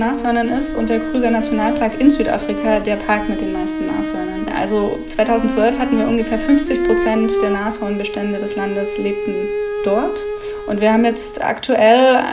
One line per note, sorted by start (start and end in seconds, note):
0.00 0.44 A#3
0.44 1.39 D#4
1.39 1.86 D4
1.89 2.37 D#4
2.39 2.84 D4
2.84 5.21 D#4
5.21 5.68 C4
5.68 6.16 C#4
6.19 6.65 D#4
6.65 7.12 F4
7.12 7.59 G4
7.61 11.42 G#4